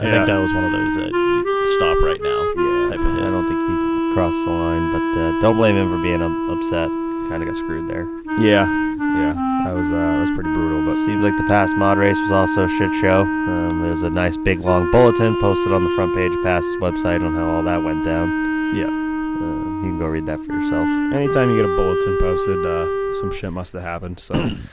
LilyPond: \new Staff \with { instrumentName = "clarinet" } { \time 4/4 \tempo 4 = 82 dis'4. f'8 g'4 gis'8 f'8 | e'1~ | e'2.~ e'16 dis'8.~ | dis'16 d'8 c'8 d'4 dis'4.~ dis'16~ |
dis'1 | f'2. dis'4~ | dis'1 | d'4 g'2. | }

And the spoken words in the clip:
I yeah. think that was one of those uh, stop right now. Yeah, type of hits. I don't think he crossed the line, but uh, don't blame him for being upset. Kind of got screwed there. Yeah, yeah, that was uh, that was pretty brutal. But seems like the past mod race was also a shit show. Um, there's a nice big long bulletin posted on the front page of Pass's website on how all that went down. Yeah. Um, you can go read that for yourself. Anytime you get a bulletin posted, uh, some shit must have happened. So